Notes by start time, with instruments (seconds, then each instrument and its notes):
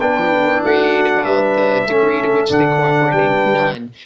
0.00 tuba B3, trombone D4, horn B4, trumpet G5
0.61 tuba A3, horn F#4, trumpet F#5
1.24 tuba G3, horn B4, trumpet E5
1.86 tuba A3, trombone C#4, horn A4
2.48 tuba D3, trombone D4, trumpet F#5
3.11 tuba G3, horn B4, trumpet G5